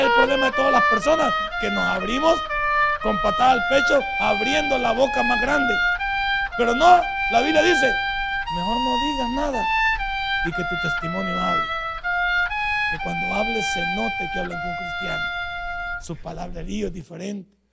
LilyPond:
\new Staff \with { instrumentName = "oboe" } { \time 4/4 \tempo 4 = 120 ais'8 c''8 d''4 dis''4 f''4 | dis''4 d''4 dis''4 f''4 | g''2 gis''4 f''4 | g''4 f''4 g''2~ |
g''4 ais''2 a''4 | g''4 f''4 e''2 | f''4 gis''4 g''2~ | g''4 f''2. | }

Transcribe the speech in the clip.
es el problema de todas las personas, que nos abrimos con patada al pecho, abriendo la boca más grande. Pero no, la Biblia dice, mejor no digas nada y que tu testimonio hable. Que cuando hables se note que hablan con un cristiano. Su palabrerío es diferente,